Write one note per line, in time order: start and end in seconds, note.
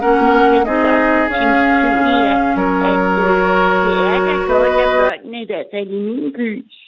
0.00 0.66 A#3
0.00 0.64 C#4
0.00 0.64 A#4
0.00 0.64 F#5
0.64 1.28 C4
0.64 1.29 D#4
0.64 2.56 G#4
0.64 1.28 D#5
1.28 1.91 C#4
1.28 3.20 C#4
1.28 2.56 F5
1.92 2.55 C#3
2.55 4.46 F#3
2.55 4.47 A#4
2.55 4.48 C#5
3.22 5.10 F#4
4.46 5.09 B3
4.46 5.10 B4
4.46 5.10 D#5